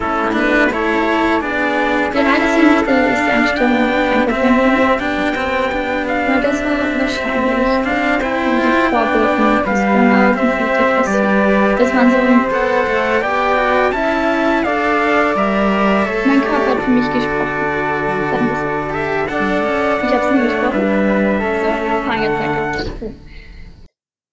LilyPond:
<<
  \new Staff \with { instrumentName = "trumpet" } { \time 4/4 \tempo 4 = 84 a'8 b'8 cis''4 d''4 e''4 | f''4 g''4 e''4 g''4~ | g''8 f''8 e''2 f''8 g''8~ | g''4. f''4 e''4 d''8~ |
d''8 e''4 fis''4 g''4 a''8~ | a''8 f''4 e''4. d''4~ | d''2~ d''8 e''8 fis''4~ | fis''4 e''2 fis''4 | }
  \new Staff \with { instrumentName = "flute" } { \time 4/4 e'4 a'4 gis'4 a'4~ | a'4 g'2.~ | g'2.~ g'8 c''8~ | c''8 d''4 b'4 c''4 b'8~ |
b'8 c''2 d''4 e''8~ | e''8 d''2 cis''4 a'8~ | a'2. d''4~ | d''8 cis''8 b'4 a'2 | }
  \new Staff \with { instrumentName = "cello" } { \time 4/4 cis'8 d'8 e'4 d'4 e'4 | d'2 c'4 d'8 c'8 | d'2 c'4 d'8 e'8~ | e'8 d'4 g'2~ g'8~ |
g'4. a'4 g'8 fis'8 e'8~ | e'8 a'4 ais'4 a'8 g'8 fis'8~ | fis'2~ fis'8 g'8 a'4 | d'2 cis'4 a4 | }
  \new Staff \with { instrumentName = "cello" } { \time 4/4 a2 b4 cis'4 | d'4 b4 c'4 b4~ | b4 c'2. | f'8 b4 g4 c'4 g8~ |
g8 c'4 b8 a8 b4 cis'8~ | cis'8 d'4 g4 a4 d8~ | d2. d'8 cis'8 | b8 a8 g4 a4 d4 | }
>>